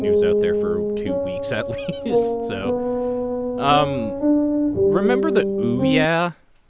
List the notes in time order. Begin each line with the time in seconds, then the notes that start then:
0.00 G#3
1.05 C#4
2.09 A#3
2.63 B3
3.69 C#4
4.20 D4
4.75 G3
5.78 C4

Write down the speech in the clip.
news out there for two weeks at least. So, um, remember the Ouya?